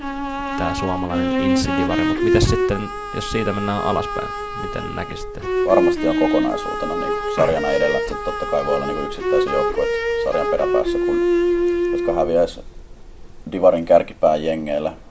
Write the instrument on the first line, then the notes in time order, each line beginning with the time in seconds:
viola
0.00 C#4
1.10 C4
1.64 C#4
1.89 D#4
2.17 F4
2.45 F#4
2.70 G#4
5.42 F#4
5.70 F4
5.96 D#4
6.50 G#4
7.55 A#4
8.10 G#4
9.20 F#4
9.47 G#4
9.75 A#4
10.31 G#4
10.59 F#4
10.83 F4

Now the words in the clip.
tämä suomalainen insidivari, mutta miten sitten, jos siitä mennään alaspäin, miten näkisitte? Varmasti on kokonaisuutena niin kuin sarjana edellä. Sitten totta kai voi olla niin kuin yksittäisiä joukkueita sarjan peräpäässä, kun, jotka häviäisi Divarin kärkipään jengeille.